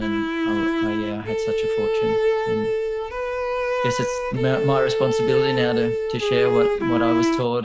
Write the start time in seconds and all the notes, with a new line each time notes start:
0.00 E4
1.25 A4
3.10 B4
4.36 A4
6.19 G#4
6.80 E4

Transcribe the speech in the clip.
And I, I yeah, I had such a fortune. And I guess it's my responsibility now to to share what what I was taught